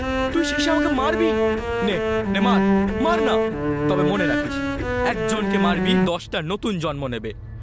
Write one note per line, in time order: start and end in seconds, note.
0.00 0.32 C4
0.32 0.96 D4
0.96 1.58 A3
1.58 1.90 A#3
1.93 2.24 A3
2.24 2.88 G3
2.89 3.51 A3
3.51 4.14 D3
4.14 4.46 D4
4.47 4.79 C#4
4.81 5.13 B3
5.14 5.41 A3
5.41 5.73 G3
5.76 6.08 F#3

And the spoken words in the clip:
তুই শেষে আমাকে মারবি? নে নে মার মার না। তবে মনে রাখিস একজনকে মারবি দশটা নতুন জন্ম নেবে।